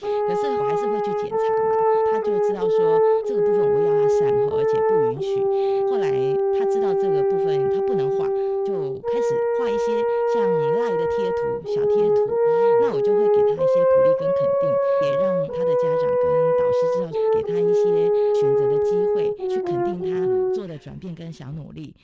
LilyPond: \new Staff \with { instrumentName = "horn" } { \time 4/4 \tempo 4 = 93 gis'2 a'4. gis'8 | a'4 gis'2 a'4 | g'1~ | g'2 ais'2~ |
ais'2 gis'4 ais'4 | gis'4 c''4 cis''2 | b'2~ b'8 a'8 gis'4~ | gis'2 fis'8 f'8 fis'4 | }